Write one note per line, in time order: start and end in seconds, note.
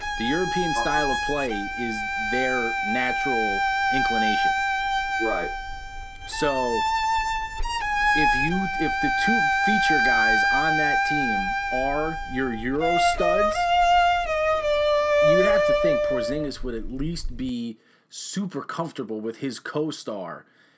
0.00 1.48 G#5
1.49 6.30 G5
6.31 7.61 A5
7.63 7.81 A#5
7.81 8.50 G#5
8.50 12.76 G5
12.80 13.17 F5
13.18 13.54 D#5
13.54 14.26 F5
14.26 14.62 D#5
14.62 16.47 D5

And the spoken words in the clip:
The European uh-huh. style of play is their natural inclination. Right. So if you if the two feature guys on that team are your Euro studs, you'd have to think Porzingis would at least be super comfortable with his co-star